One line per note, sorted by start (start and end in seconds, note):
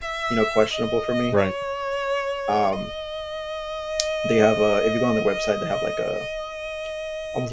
0.01 0.69 E5
0.70 1.36 D#5
1.36 2.72 C#5
2.72 7.49 D#5